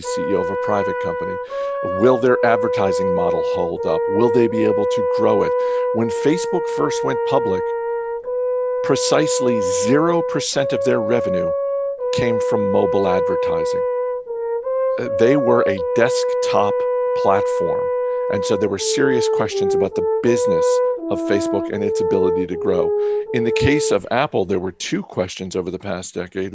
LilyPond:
\new Staff \with { instrumentName = "horn" } { \time 4/4 \tempo 4 = 80 b'2 cis''4 b'4~ | b'4 ais'4 b'2 | ais'2. b'4~ | b'2 cis''2 |
b'2. ais'8 c''8 | cis''4 b'2.~ | b'4 a'4 g'8 a'8 b'4 | e'4 a'4 gis'4 a'4 | }